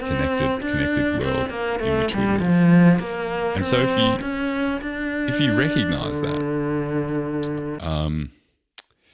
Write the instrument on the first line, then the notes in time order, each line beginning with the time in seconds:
cello
0.00 C4
0.61 D4
1.23 C4
1.49 A#3
1.79 A3
2.13 G3
2.39 F3
2.99 A#3
3.59 C4
4.21 C#4
4.81 D4
5.99 D3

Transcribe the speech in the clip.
connected connected world in which we live, and so if you if you recognize that, um,